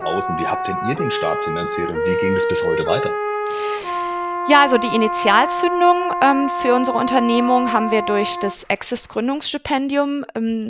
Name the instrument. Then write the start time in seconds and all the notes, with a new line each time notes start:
trombone
0.00 F#4
0.97 G#4
1.93 A#4
2.86 G#4
3.81 F4